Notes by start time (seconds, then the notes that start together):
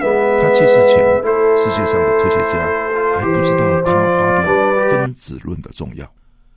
0.00 G#3 B3 B4 E5
1.22 A3 E4 A4 C5
2.94 F4
3.22 E3 G4 C5
3.84 F3 F4 D5
4.44 G3 D4 B4
4.76 G4